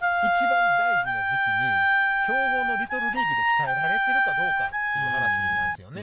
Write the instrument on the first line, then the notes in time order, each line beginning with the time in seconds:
clarinet
0.00 F5
1.04 G5
2.88 G#5
3.14 A#5
3.66 G5
4.71 G#5